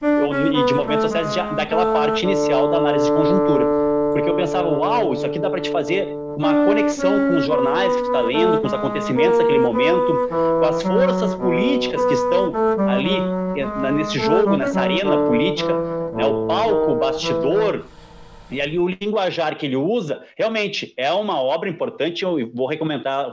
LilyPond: \new Staff \with { instrumentName = "bassoon" } { \time 4/4 \tempo 4 = 108 d'8 cis'8 b8 a8 gis4 a4 | d1~ | d2.~ d8 d'8~ | d'8 cis'4 b4. a8 gis8~ |
gis8 ais4 b4 e4 fis8~ | fis8 b,4 b4 a8 g8 fis8~ | fis8 gis4 a8 g16 cis'16 fis8 d4 | e4 a,4 dis4 e4 | }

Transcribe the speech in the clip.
eu, e de movimentos sociais de, daquela parte inicial da análise de conjuntura. Porque eu pensava, uau, isso aqui dá para te fazer uma conexão com os jornais que tu está lendo, com os acontecimentos daquele momento, com as forças políticas que estão ali é, nesse jogo, nessa arena política, né, o palco, o bastidor, e ali o linguajar que ele usa, realmente é uma obra importante, eu vou recomendar,